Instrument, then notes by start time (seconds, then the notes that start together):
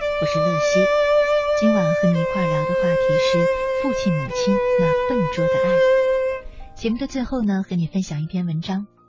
violin
0.00 D5
2.14 C5
4.29 B4
5.35 C5